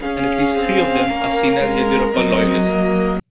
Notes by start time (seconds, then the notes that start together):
0.00 C#4 G#4 F5
0.55 C4
1.08 A#3 A#4
1.59 G#3
2.12 F#3 C4 D#5
2.67 A#3